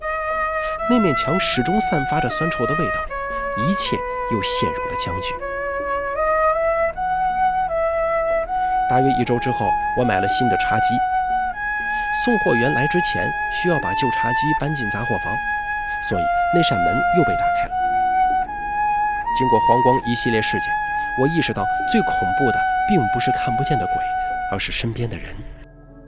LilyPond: \new Staff \with { instrumentName = "flute" } { \time 4/4 \tempo 4 = 78 dis''4 e''4 fis''4 dis''4 | cis''4 b'2 cis''4 | dis''8 e''8 fis''4 e''4 fis''4 | gis''4 fis''2 gis''4~ |
gis''2 a''4 gis''4~ | gis''4 f''2 fis''4 | gis''4 ais''4 gis''2 | fis''1 | }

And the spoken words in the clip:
那面墙始终散发着酸臭的味道。一切又陷入了僵局。大约一周之后，我买了新的茶几。送货员来之前需要把旧茶几搬进杂货房，所以那扇门又被打开了。经过黄光一系列事件，我意识到最恐怖的并不是看不见的鬼，而是身边的人。